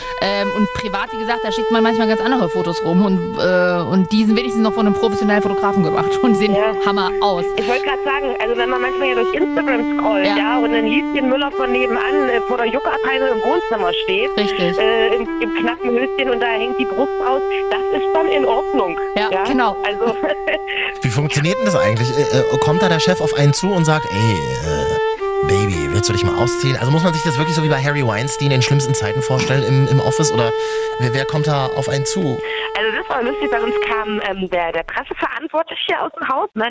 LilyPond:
\new Staff \with { instrumentName = "violin" } { \time 4/4 \tempo 4 = 56 b'4 a'2. | g'1 | fis'8. d'2 g'4 a'16~ | a'4~ a'16 g'4 e'8 g'4~ g'16~ |
g'1 | c''8 a'4. ais'4 a'8 g'8 | f'4 ais'4 a'2~ | a'2. gis'4 | }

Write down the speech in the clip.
Ähm, und privat, wie gesagt, da schickt man manchmal ganz andere Fotos rum und, äh, und die sind wenigstens noch von einem professionellen Fotografen gemacht und sehen. Hammer aus. Ich wollte gerade sagen, also wenn man manchmal ja durch Instagram scrollt, Ja. und dann liest den Müller von nebenan äh, vor der Juckabteilung im Wohnzimmer steht, Richtig. äh, im, im knappen Höschen und da hängt die Brust raus, das ist dann in Ordnung. Ja, genau. Also Wie funktioniert denn das eigentlich? Äh, äh, kommt da der Chef auf einen zu und sagt, ey, äh, Baby, willst du dich mal ausziehen? Also muss man sich das wirklich so wie bei Harry Weinstein in schlimmsten Zeiten vorstellen im, im Office oder wer, wer kommt da auf einen zu? Also das war lustig, bei uns kam ähm, der, der Presseverantwortliche aus dem Haus, ne,